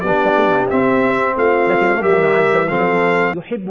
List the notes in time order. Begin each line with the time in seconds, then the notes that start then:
0.00 B3 G4 D5
0.06 D4
0.70 C4 E5
1.36 A3 F4 F5
2.00 G3 G4 A#4 E5
2.68 F3 C4 A4 F5